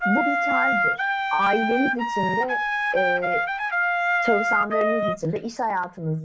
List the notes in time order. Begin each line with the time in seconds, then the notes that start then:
0.00 F5
0.97 G5
1.98 A#5
2.48 G#5
2.95 G5
3.21 F5
3.46 G5
3.58 G#5
3.71 F5
4.70 D#5